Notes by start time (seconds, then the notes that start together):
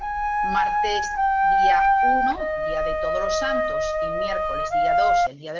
0.00 G#5
1.16 G5
2.36 D#5
4.70 F5